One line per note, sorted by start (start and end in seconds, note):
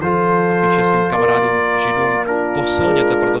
0.00 1.12 F3
0.00 2.26 F4
0.00 1.14 A4
0.00 1.11 C5
1.11 2.82 A#3
1.11 2.27 A#4
1.11 2.25 D5
2.26 3.39 D4
2.26 3.39 F4
2.26 3.39 A#4
2.83 3.39 G#3